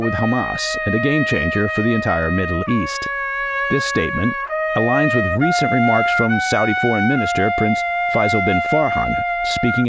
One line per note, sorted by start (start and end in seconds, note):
0.01 2.67 D#5
2.67 4.46 C#5
4.48 5.38 D#5
5.40 6.28 F5
6.28 7.16 F#5
7.16 9.85 F5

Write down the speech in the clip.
with Hamas and a game changer for the entire Middle East. This statement aligns with recent remarks from Saudi Foreign Minister Prince Faisal bin Farhan, speaking